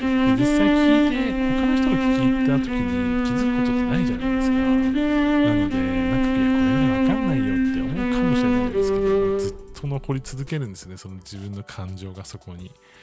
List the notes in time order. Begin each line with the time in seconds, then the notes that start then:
0.00 C4
0.38 D4
1.14 C4
2.67 B3
4.19 C4
4.94 D4
5.70 C4
7.96 B3
8.73 G3